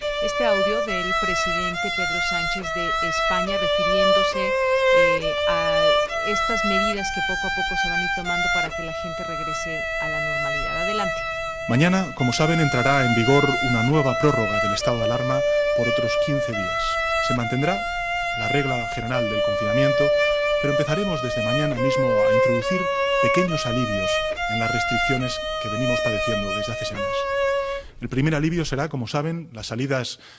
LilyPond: \new Staff \with { instrumentName = "violin" } { \time 4/4 \tempo 4 = 69 d''4 e''4 f''4 e''4 | d''4 c''4 d''4 e''4 | g''4. f''8 e''2~ | e''2 f''2 |
e''4 d''2 e''4 | f''2 d''2 | dis''4 c''4 cis''4 dis''4 | f''4 dis''2 cis''4 | }